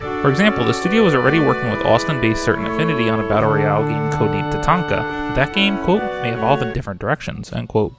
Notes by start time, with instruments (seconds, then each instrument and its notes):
0.00 double bass D4, saxophone F#4, clarinet A4, oboe D5
0.40 double bass C#4
0.83 double bass B3, clarinet B4
1.25 double bass A3
1.70 double bass G#3, saxophone E4
2.52 double bass A3, clarinet A4, oboe C#5
3.37 double bass D3, saxophone D4, oboe F#5
5.10 double bass D4
5.49 double bass C#4, saxophone E4
5.91 double bass B3, saxophone F#4, clarinet D5
6.33 double bass A3, clarinet C#5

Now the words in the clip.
For example, the studio was already working with Austin based Certain Affinity on a battle royale game codenamed Tatanka, but that game, quote, may evolve in different directions, end quote,